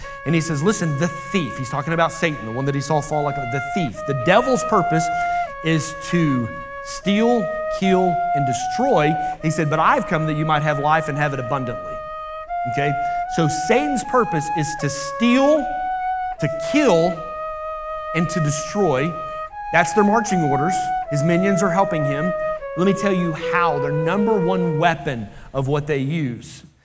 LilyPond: \new Staff \with { instrumentName = "flute" } { \time 4/4 \tempo 4 = 77 cis''1 | f''4 dis''4 f''4 cis''4~ | cis''4 dis''4 f''4 fis''4 | dis''1 |
f''4 fis''4 gis''4 cis''4 | fis''4 e''4 dis''2~ | dis''4 gis''4 fis''4 e''4 | dis''4 cis''4 b'4 ais'4 | }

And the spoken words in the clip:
And he says, Listen, the thief, he's talking about Satan, the one that he saw fall like the thief. The devil's purpose is to steal, kill, and destroy. He said, But I've come that you might have life and have it abundantly. Okay? So Satan's purpose is to steal, to kill, and to destroy. That's their marching orders. His minions are helping him. Let me tell you how their number one weapon of what they use.